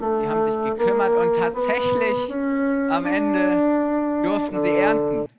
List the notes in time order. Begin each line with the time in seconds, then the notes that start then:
0.00 A3
0.77 A#3
1.53 B3
2.27 C#4
3.02 D4
4.51 D3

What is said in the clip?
Sie haben sich gekümmert und tatsächlich am Ende durften sie ernten.